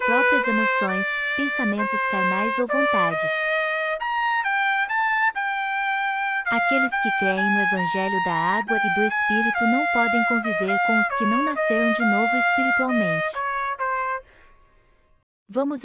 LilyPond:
\new Staff \with { instrumentName = "trumpet" } { \time 4/4 \tempo 4 = 135 b'4 c''4 d''2 | c''2 d''4 dis''4~ | dis''4 ais''4 g''4 a''4 | g''2~ g''8 f''4 g''8~ |
g''8 gis''4 ais''2 g''8~ | g''8 gis''4 f''2 dis''8 | f''4 cis''4 dis''4 f''4~ | f''4 dis''4 cis''4 c''4 | }